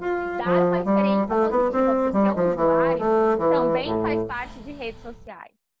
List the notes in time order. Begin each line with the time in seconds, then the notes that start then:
0.00 F4
0.45 F3
0.85 G3
1.28 A3
1.50 B3
1.72 C4
2.12 G3
2.35 F3
2.56 E3
2.98 A3
3.38 E3
3.85 A2